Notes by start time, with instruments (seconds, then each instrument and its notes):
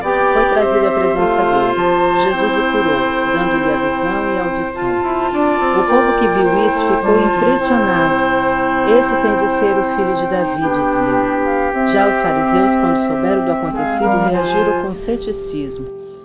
0.00 bassoon B3, clarinet G4, oboe D5, flute G5
0.59 bassoon C4, oboe C5, flute E5
1.15 bassoon A3, clarinet F4, flute F5
1.75 bassoon F3, flute A5
2.30 bassoon C4, clarinet E4, flute G5
4.73 clarinet F4, bassoon F4, flute A5
5.03 bassoon E4
5.32 bassoon D4, oboe D5
5.59 bassoon C4
5.86 bassoon A#3, flute G5
6.43 clarinet E4, oboe C5
6.73 bassoon A3
7.01 bassoon G3, clarinet F4, flute A5
7.34 bassoon F3
7.58 bassoon C4, clarinet E4, flute G5
10.28 clarinet D#4
10.58 bassoon B3, clarinet D4, oboe G4
11.44 flute F5
11.72 clarinet C4, bassoon C4, flute E5
13.71 bassoon G#3, oboe G#4, flute F5
14.00 bassoon G3, oboe A#4
14.30 bassoon F3, clarinet F4, oboe C5, flute G#5